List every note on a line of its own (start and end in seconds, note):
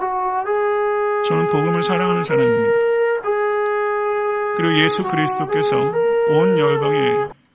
0.00 0.45 F#4
0.45 2.27 G#4
2.28 3.19 A#4
3.23 5.02 G#4
5.02 5.48 F#4
5.48 5.93 G#4
5.93 6.81 A#4
6.81 7.26 G#4